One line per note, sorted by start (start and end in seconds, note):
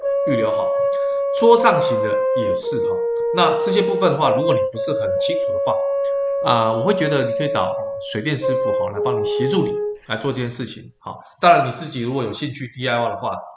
0.00 1.56 C#5
1.56 2.62 C5
2.63 4.21 A#4
4.22 4.73 C5
4.73 8.40 C#5
8.40 8.93 C5
8.93 9.98 G#4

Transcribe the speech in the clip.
预留好。桌上型的也是哈。那这些部分的话，如果你不是很清楚的话，啊、我会觉得你可以找水电师傅哈来帮你协助你来做这件事情。好，当然你自己如果有兴趣 DIY 的话，